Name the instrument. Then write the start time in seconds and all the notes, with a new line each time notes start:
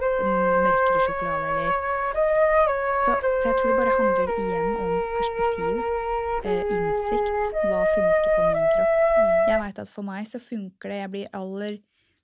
flute
0.00 C5
1.06 C#5
2.13 D#5
2.67 C#5
3.22 C5
4.26 A#4
6.43 G#4
7.52 D#5
8.54 E5